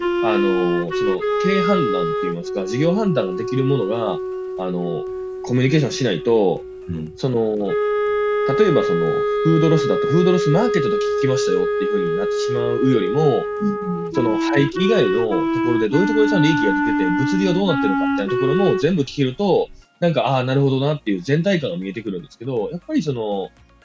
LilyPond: \new Staff \with { instrumentName = "clarinet" } { \time 4/4 \tempo 4 = 102 f'4. fis'8 gis'2 | fis'1~ | fis'1~ | fis'4 gis'2.~ |
gis'1~ | gis'1 | e'4 fis'4 e'4 d'4~ | d'2 cis'4 fis'4 | }